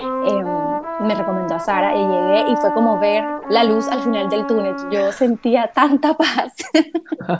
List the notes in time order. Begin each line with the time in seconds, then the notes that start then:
0.00 C4
0.43 D4
0.82 E4
1.71 D4
3.42 C#4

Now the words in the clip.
em, me recomendó a Sara y llegué y fue como ver la luz al final del túnel. Yo sentía tanta paz